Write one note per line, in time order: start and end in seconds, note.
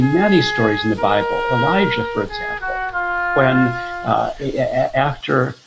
0.00 0.96 G#4
0.96 2.26 A#4
2.29 2.60 G#4
2.60 2.92 F#4
2.92 4.21 F4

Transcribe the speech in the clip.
many stories in the Bible, Elijah, for example, when uh, after